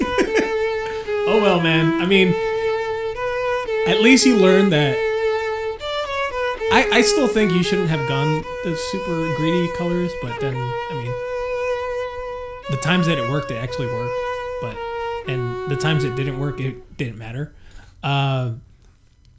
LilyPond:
\new Staff \with { instrumentName = "violin" } { \time 4/4 \tempo 4 = 114 b'8 a'4. gis'4 e'4 | a'2 b'4 a'4 | gis'4 a'2 d''8 cis''8 | b'8 a'8 gis'4 fis'8 gis'8 ais'4 |
b'2.~ b'8 ais'16 gis'16 | ais'4 b'2. | cis''2 b'2 | ais'4 fis'2. | }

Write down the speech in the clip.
oh well, man. I mean, at least you learned that. I I still think you shouldn't have gone the super greedy colors, but then I mean, the times that it worked, it actually worked. But and the times it didn't work, it didn't matter. Uh,